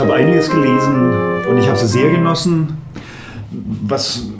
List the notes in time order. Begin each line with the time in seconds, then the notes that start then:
0.00 A#3 D#4 G4 D#5
0.46 G#3 C4 D#4 C5
0.94 F3 G#4 D5
1.41 G3 B3 G4
1.67 F4
1.90 C3 G3 E4 C5